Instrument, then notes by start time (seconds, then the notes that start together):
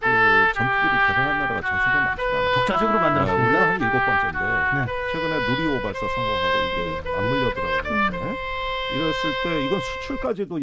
oboe
0.01 A4
0.54 G4
1.61 F#4
2.17 B4
2.71 E4
3.26 A4
3.79 G4
4.33 F#4
4.86 B4
5.93 C5
7.04 B4
7.55 C5
7.84 D5
8.12 C5